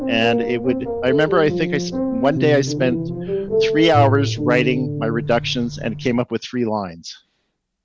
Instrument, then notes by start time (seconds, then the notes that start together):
tuba
0.00 C4
0.21 A#3
0.63 C4
0.85 A#3
1.06 A3
1.26 G3
1.48 F3
1.92 C4
2.34 C3
2.66 D3
2.78 F3
2.87 E3
3.07 F3
3.26 G3
3.50 A3
3.93 A2
4.37 D3